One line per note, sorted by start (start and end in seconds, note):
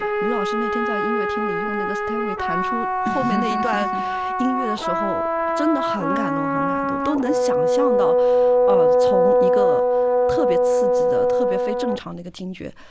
0.00 2.37 G#4
2.37 4.77 F#4
4.80 5.99 E4
5.99 7.19 C#4
7.20 11.99 B3